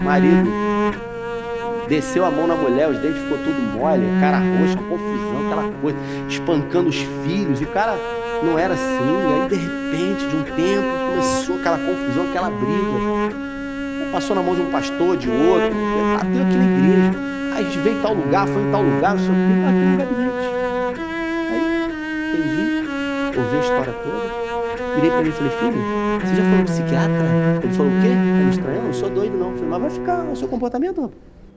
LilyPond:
\new Staff \with { instrumentName = "cello" } { \time 4/4 \tempo 4 = 63 fis8 gis8 ais4 c'4 cis'4 | fis4 gis4 cis2 | ais4 c'4 cis'4 c'4 | cis'4 gis4 cis'2 |
a8 gis8 fis4 cis'4 cis4 | fis4 b4 e'4 dis'4 | cis'8 b8 ais4 b8 ais8 gis8 fis8 | e4 fis4 b,2 | }